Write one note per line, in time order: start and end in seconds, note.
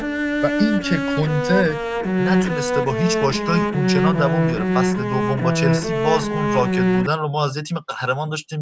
0.00 0.82 D4
0.82 1.23 C#4
1.26 1.65 B3
1.65 2.04 A#3
2.04 2.45 F#3
2.47 2.87 B3
2.87 3.29 A3
3.31 3.73 G#3
3.73 4.13 F#3
4.13 4.55 E3
4.58 4.95 F#3
4.95 5.37 G#3
5.41 5.82 E3
5.82 6.22 A3
6.22 6.63 G#3
6.63 7.05 F#3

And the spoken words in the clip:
و این که کنته نتونسته با هیچ باشگاهی اونچنان دووم بیاره. فصل دوم با چلسی باز اون راکت بودن رو ما از یه تیم قهرمان داشتیم